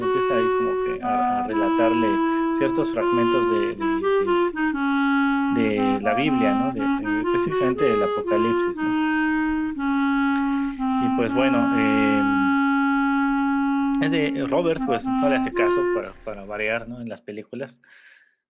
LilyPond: \new Staff \with { instrumentName = "clarinet" } { \time 4/4 \tempo 4 = 120 fis'2 b4 e'4~ | e'2 f'4. e'8 | g'8 f'8 dis'8 cis'2 c'8 | ais8 c'4 cis'8 dis'8 f'8 fis'8 gis'8~ |
gis'8 f'4 dis'2 cis'8~ | cis'4. c'4 cis'4.~ | cis'1~ | cis'4. c'16 ais16 c'4 f'4 | }